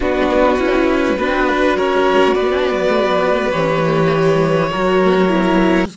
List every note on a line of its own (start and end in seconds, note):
0.00 0.59 B3
0.00 0.58 D4
0.00 1.17 F#4
0.00 1.77 B4
0.58 1.17 C#4
0.58 1.16 E4
1.16 1.77 D4
1.16 3.51 F#4
1.16 1.76 B4
1.76 2.36 C#4
1.76 2.34 A#4
1.76 2.34 C#5
2.34 3.53 B3
2.34 4.69 B4
2.34 3.51 D5
3.51 4.71 E3
3.51 4.69 G4
3.51 5.86 C#5
4.71 5.86 F#3
4.71 5.28 F#4
4.71 5.86 A#4
5.28 5.86 E4